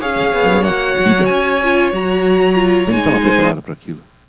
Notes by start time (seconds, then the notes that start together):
0.00 C#4 G#4 C#5 F5
0.32 B3
0.62 A#3 F#4 F#5
0.98 F#3
1.25 C#4 G#5
1.63 F4
1.92 F#3 F#4 A#5
2.54 F4
2.89 G#3 D#4 G#5
3.22 C5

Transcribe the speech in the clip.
era uma vida. Eu não estava preparado para aquilo.